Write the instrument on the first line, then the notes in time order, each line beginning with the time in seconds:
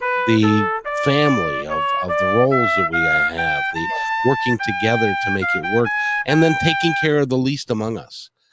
trumpet
0.00 B4
0.42 A4
0.84 D5
1.68 C#5
2.08 D5
2.50 E5
2.92 F5
3.37 G5
3.75 A5
4.59 G5
5.41 F5
5.62 G5
5.84 G#5
6.27 G5